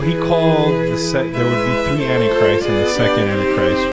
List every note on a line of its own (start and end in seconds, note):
0.00 1.32 E3
0.00 2.30 E4
0.00 1.29 G#4
0.00 1.33 B4
1.31 1.95 G#3
1.31 1.96 B4
1.31 1.99 E5
1.95 2.61 A3
1.95 2.62 A4
1.95 2.61 C5
2.30 2.95 F4
2.61 2.94 G#4
2.61 3.27 D5
2.67 3.28 B3
2.94 3.27 D4
2.94 3.92 G4
3.28 3.92 C4
3.28 3.92 D#4
3.28 3.92 C5